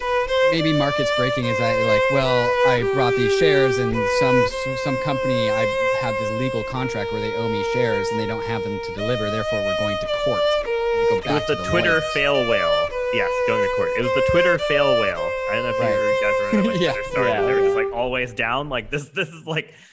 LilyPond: \new Staff \with { instrumentName = "violin" } { \time 4/4 \tempo 4 = 107 b'8 c''8 d''4. c''4. | b'4 g'2 b'4 | c''1 | ais'1 |
dis''2 d''4 ais'4 | dis''2 d''4 b'4~ | b'4 c''4 d''4 c''4~ | c''2~ c''8 b'8 g'4 | }